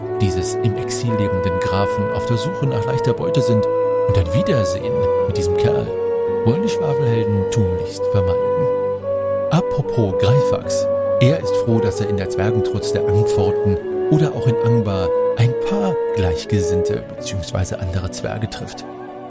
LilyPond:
\new Staff \with { instrumentName = "horn" } { \time 4/4 \tempo 4 = 113 fis'2 b'2~ | b'4 ais'4 b'2 | cis''4 b'4 gis'4 ais'4~ | ais'2. b'4~ |
b'4 cis''4 b'8 ais'8 b'4 | cis''4. b'8 ais'8 gis'8 fis'4 | gis'2 fis'4 ais'4 | b'4 ais'2 gis'4 | }